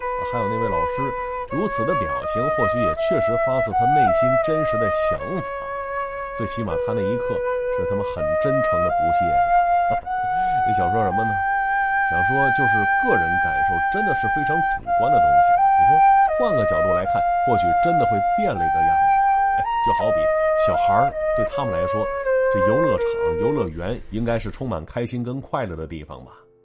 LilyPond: \new Staff \with { instrumentName = "flute" } { \time 4/4 \tempo 4 = 81 b'2 cis''4 dis''4 | e''4 fis''8 e''8 dis''4 cis''4~ | cis''4 b'2 dis''4 | f''4. fis''4. g''4~ |
g''1 | f''4 g''4 dis''4 f''4~ | f''4 g''4. ais''8 dis''4 | f''8 dis''8 cis''4 c''4 ais'4 | }